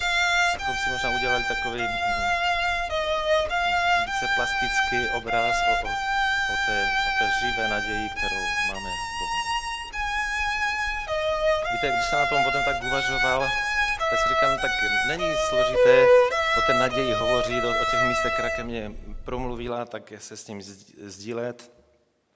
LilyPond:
\new Staff \with { instrumentName = "violin" } { \time 4/4 \tempo 4 = 103 f''4 g''2 f''4~ | f''4 dis''4 f''4 g''4~ | g''4 f''4 g''2~ | g''2 gis''4 ais''4~ |
ais''4 gis''2 dis''4 | f''2 fis''4 gis''4 | e''4 fis''4 dis''4 b'4 | e''4 dis''4 e''2 | }